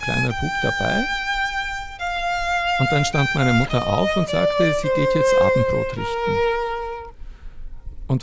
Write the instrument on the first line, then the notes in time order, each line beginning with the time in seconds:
violin
0.00 G#5
0.30 G5
1.98 F5
3.12 G5
3.38 F5
3.69 D#5
4.28 D5
4.83 C5
5.95 A#4